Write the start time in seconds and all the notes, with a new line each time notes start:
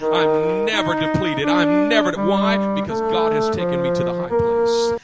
0.00 D#3
0.71 D#4
1.42 D4
2.15 G3
2.88 A3
3.56 F3
4.29 A#3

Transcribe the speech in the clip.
I'm never depleted. I'm never. De- Why? Because God has taken me to the high place.